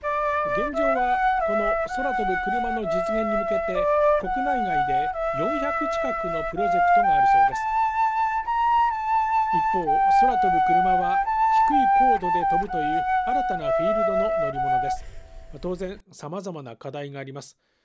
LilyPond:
\new Staff \with { instrumentName = "flute" } { \time 4/4 \tempo 4 = 128 d''4. e''8 fis''4 e''4 | fis''2 e''2 | d''4 fis''2 e''4~ | e''2 f''4 g''4 |
a''2 ais''4 a''4~ | a''4 g''4 fis''4. g''8 | a''4 g''4 a''8 g''8 fis''4~ | fis''4 e''2 fis''4 | }